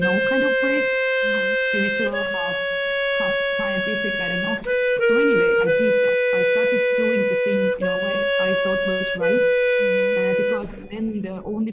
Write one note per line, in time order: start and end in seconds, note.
0.00 2.12 C5
2.12 4.59 C#5
4.65 4.99 B4
4.99 5.65 A#4
5.65 7.77 B4
7.80 9.20 C#5
9.20 10.61 B4